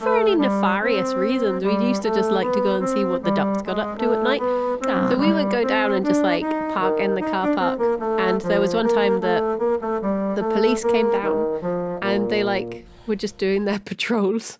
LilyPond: \new Staff \with { instrumentName = "bassoon" } { \time 4/4 \tempo 4 = 150 a4 g4 c'2 | g4 a4 b4 c'4 | g4 gis4 a4 b4 | c'4 g4 c'4 d'4 |
dis'4 dis4 dis'8 d'8 c'8 ais8 | a4 f4 ais4 a4 | ais8 a8 g4 a4 ais4 | dis4 f4 ais,2 | }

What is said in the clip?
for any nefarious reasons. We used to just like to go and see what the ducks got up to at night. So we would go down and just like park in the car park. And there was one time that the police came down and they like were just doing their patrols.